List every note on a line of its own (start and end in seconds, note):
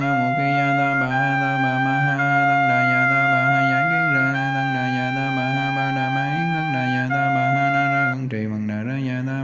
0.00 1.09 F5
1.10 2.17 G5
2.17 4.33 F5
4.33 7.06 G5
7.09 8.14 F5